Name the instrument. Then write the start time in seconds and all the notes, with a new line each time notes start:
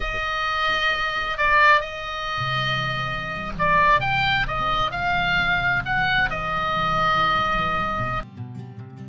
oboe
0.00 D#5
1.37 D5
1.80 D#5
3.58 D5
4.00 G5
4.47 D#5
4.91 F5
5.85 F#5
6.30 D#5